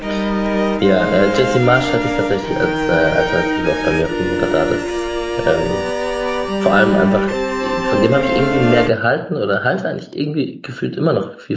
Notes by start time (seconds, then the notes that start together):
0.00 G3 D#4 A#4 D#5
0.79 G#3 C5 F5
1.60 A#3 D4 A#4
2.42 D#3 D#4 G5
3.26 D#4
3.63 G#5
4.04 D4 F4 A#5
4.88 A#3 D5
5.66 B3 G4
6.47 G3
7.26 C4 C5 A5
8.10 A3 C4 F5
8.49 D4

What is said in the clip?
ja, äh, Jesse Marsh hatte ich tatsächlich als äh, Alternative auch bei mir auf dem Radar. Das ähm, vor allem einfach, von dem habe ich irgendwie mehr gehalten oder halte eigentlich irgendwie gefühlt immer noch viel